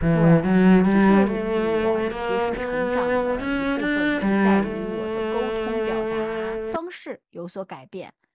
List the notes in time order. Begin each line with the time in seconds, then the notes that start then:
0.01 E3
0.43 F#3
0.85 G3
1.27 A3
2.10 A#3
2.57 B3
3.39 C#4
3.80 D4
4.21 G3
4.63 A3